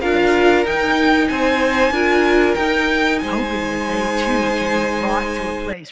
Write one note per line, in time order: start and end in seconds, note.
0.00 0.65 D4
0.00 0.65 F4
0.00 1.28 A#4
0.00 0.64 F5
0.65 1.29 D#4
0.65 1.92 D#4
0.65 1.28 G5
1.28 1.90 C4
1.28 1.92 C5
1.28 2.54 G#5
1.90 2.54 D4
1.90 2.56 F4
1.90 3.20 A#4
2.54 3.21 D#4
2.54 5.73 D#4
2.54 3.18 G5
3.18 5.73 G#3
3.18 5.73 C5
3.18 5.73 G#5